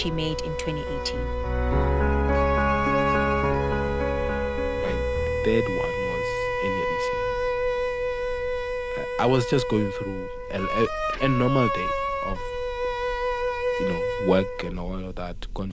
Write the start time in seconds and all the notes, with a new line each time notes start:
0.00 B4
2.35 C#5
3.54 B4
10.58 C#5
10.85 D#5
11.19 C#5
12.35 B4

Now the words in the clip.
he made in 2018. My third one was earlier this year. I was just going through a, a, a, normal day of, you know, work and all of that. Gone